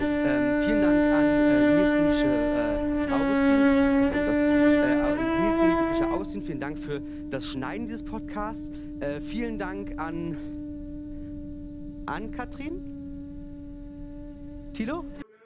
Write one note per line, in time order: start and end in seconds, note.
0.00 3.08 D4
3.08 4.11 C#4
4.13 5.16 D4
5.16 6.17 E4
6.17 15.22 D4